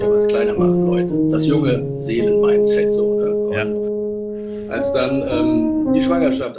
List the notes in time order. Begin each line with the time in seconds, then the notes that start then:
0.00 G#3
0.57 F3
1.09 D#3
1.63 C#3
2.17 G#3
4.76 C#4
5.30 D#4
5.85 C4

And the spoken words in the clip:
ja was. Kleiner machen Leute. Das junge Seelen-Mindset so. Ne? Und ja. als dann ähm, die Schwangerschaft